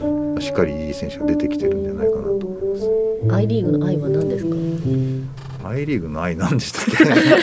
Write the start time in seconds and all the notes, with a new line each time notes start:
0.00 D4
0.40 C#4
1.20 D4
1.60 G3
1.99 A3
2.23 G3
2.41 F#3
2.59 G3
2.79 A3
3.21 A2
3.62 D3
4.05 G3
4.39 E3
4.84 C3